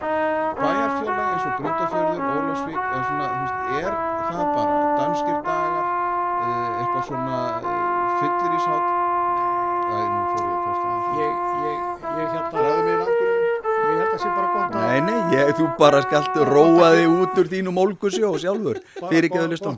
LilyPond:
\new Staff \with { instrumentName = "trombone" } { \time 4/4 \tempo 4 = 110 dis'4 cis'4 fis'4 e'8 dis'8 | cis'4 fis'2 e'4 | d'2 f'2~ | f'4 e'4 f'2~ |
f'1~ | f'2 e'4 a'4 | ais'4 a'4 f'4 e'4~ | e'4 fis'2. | }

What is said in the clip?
bæjarfélag eins og Grundafjörður, Ólasvík eða svona, veist, er það bara danskir dagar eitthvað svona eh, fyllir í sátt nei. Æ, nú fór ég kannski aðeins og Ég, ég, ég hérna Draði mig í langunni minn. Ég held að sé bara gott að Nei, nei, ég, þú bara skalt róa þig út úr þínu mólkusjó sjálfur, bara fyrir ekki gott, að listum.